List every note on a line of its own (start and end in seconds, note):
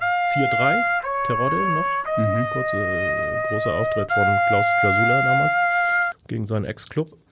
0.00 1.02 F5
1.03 2.04 C#5
2.05 4.08 D#5
4.09 6.12 F5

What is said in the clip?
4-3, Terodde noch, mhm. kurze, äh, großer Auftritt von Klaus Jasula damals gegen seinen Ex-Club.